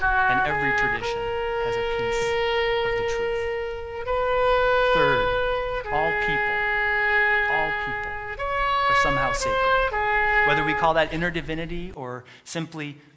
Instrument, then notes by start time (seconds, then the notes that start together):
oboe
0.00 F#4
0.48 G#4
1.00 A#4
4.05 B4
5.84 G#4
8.38 C#5
9.40 C5
9.91 G#4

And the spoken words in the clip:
and every tradition has a piece of the truth. Third, all people, all people are somehow sacred. Whether we call that inner divinity or simply